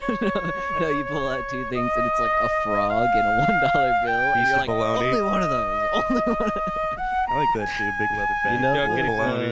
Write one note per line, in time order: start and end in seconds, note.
0.00 1.73 C#5
1.73 2.89 D#5
2.89 4.05 F5
4.05 4.64 G5
4.67 6.97 D#5
6.97 7.26 F#5
7.27 7.56 A#5
7.58 9.32 G#5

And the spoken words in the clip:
no, no, you pull out two things, and it's like a frog and a one dollar bill, and you're of like, bologna. only one of those, only one. I like that too. Big leather bag. You know, Don't full get of it- bologna.